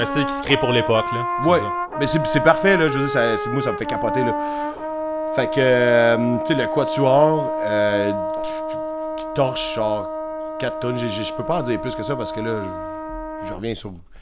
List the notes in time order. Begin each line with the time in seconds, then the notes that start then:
0.00 C#4
0.51 D#4
0.93 F4
1.93 D#4
2.85 G#4
3.81 D4
4.78 D#4